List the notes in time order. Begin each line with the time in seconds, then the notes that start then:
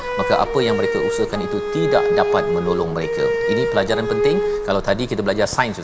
0.00 B4
0.45 A#4
1.32 G#4
3.02 A#4
3.87 G#4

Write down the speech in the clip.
Maka apa yang mereka usahakan itu tidak dapat menolong mereka. Ini pelajaran penting. Kalau tadi kita belajar sains